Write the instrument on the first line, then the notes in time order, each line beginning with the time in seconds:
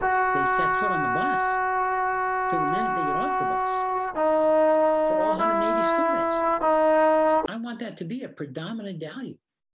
trombone
0.01 F#4
4.15 D#4
5.38 E4
6.61 D#4